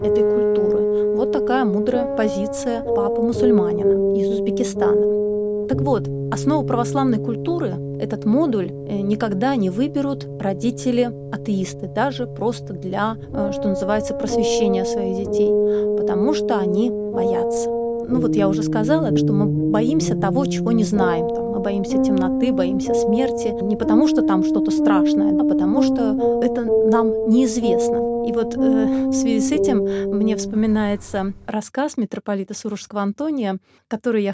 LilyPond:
\new Staff \with { instrumentName = "tuba" } { \time 4/4 \tempo 4 = 63 gis2 cis'4 ais8 gis8 | g4 gis4 cis2~ | cis1~ | cis2 cis'4 ais4 |
gis2 ais4 dis4 | d8 dis8 f4 ais4 c'4 | ais4 dis'4 d'4 c'8 ais8 | a4 ais4 c'4 g4 | }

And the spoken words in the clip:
этой культуры. Вот такая мудрая позиция папы-мусульманина из Узбекистана. Так вот, основу православной культуры этот модуль э, никогда не выберут родители атеисты, даже просто для, э, что называется, просвещения своих детей, потому что они боятся. Ну вот я уже сказала, что мы боимся того, чего не знаем. Там, мы боимся темноты, боимся смерти. Не потому, что там что-то страшное, а потому что это нам неизвестно. И вот э, в связи с этим мне вспоминается рассказ митрополита Сурожского Антония, который я